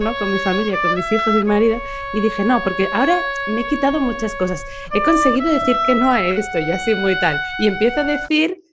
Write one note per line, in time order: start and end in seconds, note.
0.00 0.72 C#5
0.72 0.95 D5
0.95 1.44 E5
1.46 4.87 C#5
4.90 5.39 D5
5.39 6.34 E5
6.34 8.28 F#5